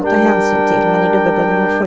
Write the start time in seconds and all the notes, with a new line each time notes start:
0.00 G3 D4 A#4 G5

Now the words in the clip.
att ta hänsyn till. Men i dubbelbuggen får